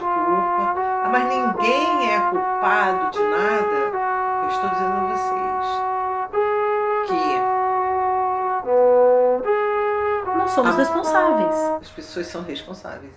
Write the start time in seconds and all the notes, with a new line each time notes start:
0.00 F4
0.75 F#4
1.56 F4
2.34 F#4
3.15 G#4
3.93 F#4
6.32 G#4
7.08 F#4
8.64 B3
9.44 G#4
10.25 F#4
10.68 E4
11.02 D#4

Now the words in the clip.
culpa. Ah, mas ninguém é culpado de nada. Eu estou dizendo a vocês que nós somos a, responsáveis. As pessoas são responsáveis,